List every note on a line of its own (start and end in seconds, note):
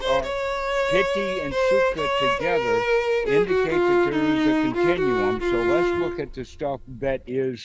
0.00 0.22 C5
0.23 1.50 C#5
1.50 1.94 C5
1.97 2.39 C#5
2.39 3.25 A#4
3.25 3.46 G#4
3.47 3.69 F#4
3.70 4.11 F4
4.11 4.74 D#4
4.74 4.96 F4
4.97 5.39 F#4
5.39 6.26 F4